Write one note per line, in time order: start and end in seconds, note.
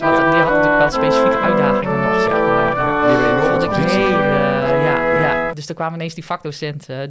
0.00 0.92 E3
0.00 0.46 E4
0.00 0.46 G4
0.00 0.91 B4
0.46 0.91 D4
0.46 0.91 F#4
0.91 1.39 A3
0.91 1.37 C4
0.91 1.84 E4
0.91 1.84 C5
1.38 1.82 G3
1.38 1.84 B3
1.82 2.28 F#3
1.82 2.75 A3
1.82 2.30 A4
1.82 4.60 D5
2.29 2.75 E3
2.29 2.75 G4
2.75 3.68 D3
2.75 3.21 D4
2.75 3.68 F#4
3.23 3.69 C4
3.70 4.62 G3
3.70 5.53 B3
3.70 4.62 G4
4.60 5.53 E3
4.60 5.53 G#4
4.60 5.52 E5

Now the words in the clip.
Wat, Ja. Die had natuurlijk wel specifieke uitdagingen nog, zeg maar. Ja, maar die hebben een enorme Vond ik heel, eh, ja, ja. dus er kwamen ineens die vakdocenten.